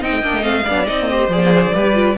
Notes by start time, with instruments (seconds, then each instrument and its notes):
0.00 cello C4, viola D#4, violin D#5 G5
0.22 cello A#3, viola D4
0.41 cello A3, viola C4, violin F5
0.64 cello B3, viola D4, violin D5
0.85 cello C4, viola D#4, violin D#5
1.09 viola G4, violin C5
1.28 cello F3, viola G#4, violin D5
1.73 cello G3, viola G4, violin B4
1.94 viola F4